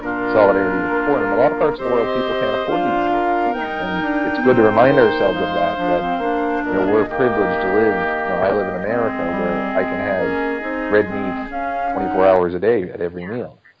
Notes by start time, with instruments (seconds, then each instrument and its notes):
0.00 bassoon A#2, clarinet D4, oboe F4, flute A#4
0.89 bassoon A#3
1.77 bassoon C4, clarinet G4, oboe C5, flute D#5
2.68 bassoon D4, clarinet F4, flute F5
3.12 oboe A#4
3.53 clarinet D#4, bassoon D#4, flute G5
4.01 bassoon D4
4.43 bassoon C4, oboe C5
4.87 bassoon A#3
5.33 bassoon G#3, flute F5
5.75 bassoon F3, clarinet D4
6.00 clarinet C4
6.17 bassoon A#3, clarinet D4
6.63 bassoon A#2, oboe A#4, flute D#5
6.86 oboe G#4
7.08 bassoon D#3, clarinet A#3, oboe G4
8.84 bassoon G#3, clarinet C4, oboe G#4
9.30 bassoon G3
9.74 bassoon G#3
10.16 bassoon A#3, clarinet C#4
10.60 bassoon C4, clarinet D#4
11.03 bassoon G#3, clarinet C4
11.47 clarinet C#4, bassoon C#4, flute F5
11.93 clarinet D#4, flute F#5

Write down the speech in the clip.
solidarity with the poor. And in a lot of parts of the world, people can't afford to eat meat, Yeah. and it's good to remind ourselves of that. That you know we're privileged to live. You know, I live in America where I can have red meat 24 hours a day at every meal.